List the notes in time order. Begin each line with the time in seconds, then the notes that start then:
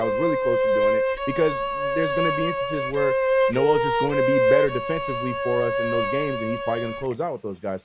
0.00 C5
1.17 C#5
2.94 C5
3.54 A#4
4.10 C5
4.68 C#5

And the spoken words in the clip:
I was really close to doing it because there's going to be instances where Noel's just going to be better defensively for us in those games, and he's probably going to close out with those guys.